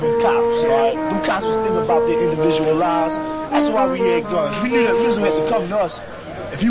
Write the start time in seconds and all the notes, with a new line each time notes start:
0.00 A#3
0.92 D#4
1.39 A3
1.87 A#3
2.34 D#3
2.80 D#4
3.50 D4
3.74 C4
3.97 A#3
4.22 G#3
4.69 A#3
5.19 D#3